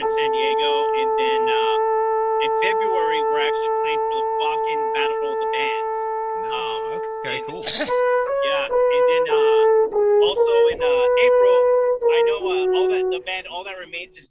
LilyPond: \new Staff \with { instrumentName = "horn" } { \time 4/4 \tempo 4 = 145 a'1~ | a'1~ | a'1~ | a'1~ |
a'2. b'4 | cis''4 b'4. a'4. | gis'4 ais'4 b'2~ | b'4 ais'4 fis'2 | }